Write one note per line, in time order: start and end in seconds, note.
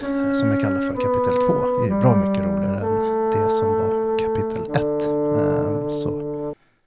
0.00 0.94 C#4
0.94 1.87 B3
1.87 2.80 G3
2.80 4.66 A3
4.66 6.53 D3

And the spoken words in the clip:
eh, som jag kallar för kapitel två är ju bra mycket roligare än det som var kapitel ett. Eh, så